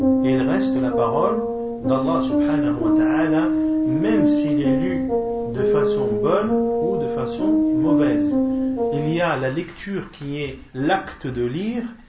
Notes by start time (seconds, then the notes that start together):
0.00 C4
0.90 A#3
1.83 C4
2.29 D4
2.79 D#4
4.15 D4
4.63 C4
5.09 A#3
5.55 G#3
6.47 A#3
7.38 D#4
7.84 D4
8.30 C4
8.77 A#3